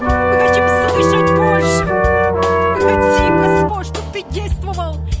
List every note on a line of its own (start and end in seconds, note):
0.00 0.92 B3
0.00 0.94 F#4
0.00 1.85 B4
0.00 0.92 D5
0.92 1.87 E3
0.92 1.86 G4
0.92 1.39 C#5
1.40 1.61 D5
1.61 1.84 E5
1.85 2.75 F#3
1.85 2.33 F#4
1.85 2.78 A#4
1.85 2.32 D5
2.33 2.79 E4
2.33 2.75 C#5
2.75 3.22 G3
2.75 3.67 B4
2.75 3.23 B4
2.82 3.69 D4
3.23 3.69 E3
3.23 3.69 G4